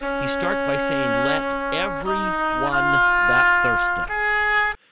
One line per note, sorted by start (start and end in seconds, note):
0.00 2.04 C#4
2.04 2.71 D#4
2.71 4.07 F4
4.08 4.75 G#4